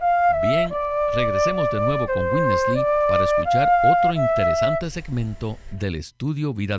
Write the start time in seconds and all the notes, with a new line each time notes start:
0.00 F5
0.33 E5
0.69 D5
2.08 C5
2.75 D5
3.44 F5
4.14 E5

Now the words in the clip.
Bien, regresemos de nuevo con Witness Lee para escuchar otro interesante segmento del estudio Vida